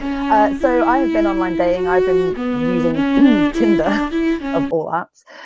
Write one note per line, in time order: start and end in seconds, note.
0.00 0.59 C#4
0.60 1.75 E4
1.75 2.34 F#4
2.36 2.94 B3
2.94 3.22 C#4
3.22 3.52 D4
3.53 3.83 E4
3.84 4.11 D4
4.11 4.40 E4
4.40 4.70 C#4